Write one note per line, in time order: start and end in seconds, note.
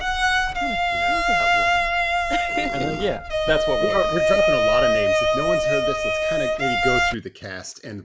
0.00 0.54 F#5
0.54 3.30 F5
3.30 6.59 D#5
6.59 7.14 F5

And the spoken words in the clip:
I'm gonna Yeah. kill that woman. And like, yeah, that's what we're we are, we're at. dropping a lot of names. If no one's heard this, let's kind of maybe go through the cast and the